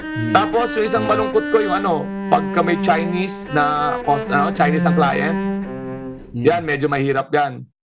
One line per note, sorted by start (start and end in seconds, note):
0.00 0.54 D#4
0.56 0.83 D4
0.83 1.34 C4
1.34 1.85 D4
1.85 3.46 G3
3.47 3.74 C4
3.78 4.05 B3
4.05 4.26 A3
4.26 4.53 G3
4.58 5.10 F3
5.10 5.63 G3
5.65 6.18 C3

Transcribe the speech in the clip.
Mm. Tapos yung isang malungkot ko yung ano, pagka may Chinese na ano, Chinese ang client, Mm. yan medyo mahirap yan.